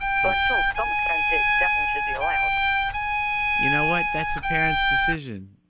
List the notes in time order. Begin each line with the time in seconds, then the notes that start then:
0.00 G5
0.74 G#5
2.20 G5
2.93 G#5
4.42 G5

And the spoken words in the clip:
But until some extent, it definitely should be allowed. You know what? That's a parent's decision.